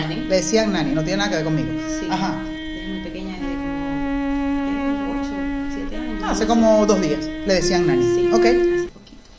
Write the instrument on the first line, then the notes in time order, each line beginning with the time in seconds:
viola
0.00 D#4
3.38 C#4
5.92 D#4
7.60 F4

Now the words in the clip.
Nani. Le decían Nani, no tiene nada que ver conmigo. Sí, Ajá. desde muy pequeña, desde como, ¿qué? 8, 7 años. Ah, hace como dos días le decían Nani. Sí, Ok. hace poquito.